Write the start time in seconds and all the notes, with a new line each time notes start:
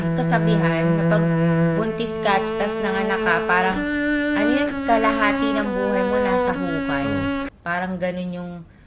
0.00 E3
1.83 A3
3.75 D4
4.70 C#4
5.63 B3
6.54 C#4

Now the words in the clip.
kasabihan na pag buntis ka tas nanganak ka, parang ano yun, kalahati ng buhay mo nasa hukay. Oo. Parang ganun yung